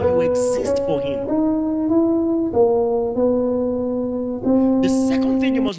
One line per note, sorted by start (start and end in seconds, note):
0.00 0.61 B3
0.64 1.27 C#4
1.27 1.89 D#4
1.89 2.52 E4
2.53 3.15 A#3
3.15 4.41 B3
4.44 5.68 C4